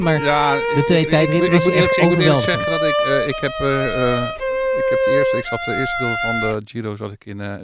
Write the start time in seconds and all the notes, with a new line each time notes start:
0.00 A#4
1.11 C5
2.19 D5
3.29 D#5
4.39 C5
5.44 F5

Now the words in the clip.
maar ja, de twee tijdritten was echt eerlijk, ik moet eerlijk zeggen dat ik, eh, ik heb, eh, ik heb de eerste, ik zat de eerste deel van de Giro zat ik in,